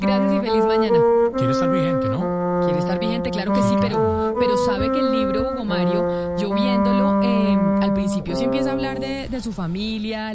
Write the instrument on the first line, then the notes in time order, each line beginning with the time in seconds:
bassoon
0.00 G3
0.44 A3
0.87 A#3
1.32 C4
2.17 F3
3.45 G3
3.91 A3
4.33 B3
4.75 C4
5.67 F3
6.48 G3
8.26 C3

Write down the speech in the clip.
gracias y feliz mañana. Quiere estar vigente, ¿no? Quiere estar vigente, claro que sí, pero, pero sabe que el libro, Hugo Mario, yo viéndolo, eh, al principio se empieza a hablar de, de su familia,